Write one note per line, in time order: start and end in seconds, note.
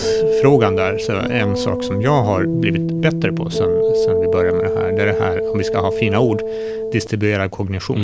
0.00 1.18 A3
1.19 2.33 B3
2.33 3.50 E3
3.52 7.05 A3